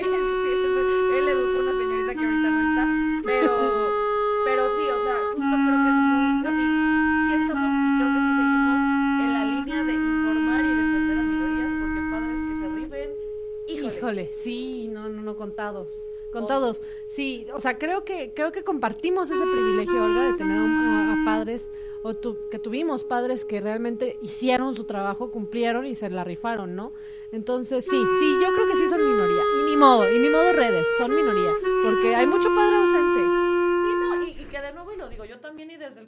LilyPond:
\new Staff \with { instrumentName = "clarinet" } { \time 4/4 \tempo 4 = 56 fis'2 dis'4 gis'4~ | gis'4 cis'4 dis'4 cis'4~ | cis'4 dis'2. | gis'1~ |
gis'2 fis'8 f'8 dis'4 | gis'1~ | gis'2 fis'4 gis'4 | ais'4 gis'8 fis'8 f'2 | }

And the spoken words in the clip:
Sí, él educó una señorita que ahorita no está, pero, pero sí, o sea, justo creo que es muy, así, sí estamos y creo que sí seguimos en la línea de informar y defender a minorías, porque padres que se rifen, híjole, Híjole, sí, no, no, no, contados. Contados. Sí, o sea, creo que creo que compartimos ese privilegio, Olga, de tener a, a- padres o tu- que tuvimos padres que realmente hicieron su trabajo, cumplieron y se la rifaron, ¿no? Entonces, sí, sí, yo creo que sí son minoría. Y ni modo, y ni modo redes, son minoría, Sí, porque no. hay mucho padre ausente. Sí, no, y, y que de nuevo, y lo digo yo también, y desde el